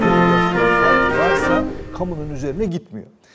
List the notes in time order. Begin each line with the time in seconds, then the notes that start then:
0.00 F3 F4 A4 D#5
0.53 A#3 A#4 D5
0.85 C4
1.09 D#4 G4 C5
1.38 C4 D#4 D5
1.49 D#5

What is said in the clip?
devalüasyon farkı varsa kamunun üzerine gitmiyor.